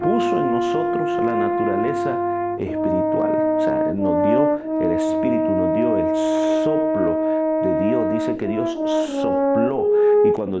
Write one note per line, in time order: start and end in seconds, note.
0.00 2.62 F4
2.65 3.96 D#4
3.96 4.59 D4
4.59 8.38 D#4
8.43 8.75 E4
8.75 9.05 D#4
9.05 9.71 C#4
9.74 10.37 G#4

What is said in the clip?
puso en nosotros la naturaleza espiritual. O sea, nos dio el espíritu, nos dio el soplo de Dios. Dice que Dios sopló y cuando